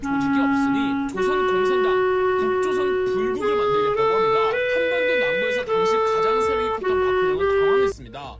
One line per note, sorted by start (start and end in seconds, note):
0.02 1.14 C#4
1.14 3.39 F#4
3.39 3.95 G#4
3.95 4.52 A4
4.52 5.66 B4
5.66 6.79 A4
6.81 7.37 F#4
7.37 7.92 G4